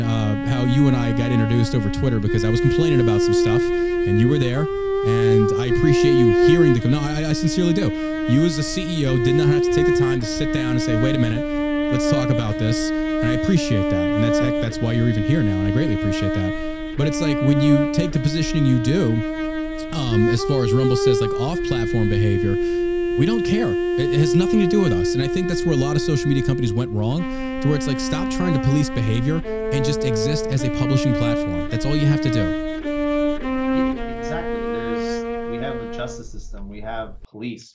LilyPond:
\new Staff \with { instrumentName = "viola" } { \time 4/4 \tempo 4 = 53 cis'2 f'2 | g'4 f'4 dis'2 | f'4 dis'4 d'4 dis'4 | d'4 dis'2 d'4 |
dis'4.~ dis'16 f'16 g'4 f'4~ | f'1 | c'2 a4 d'4 | dis'4 d'8 c'8 ais2 | }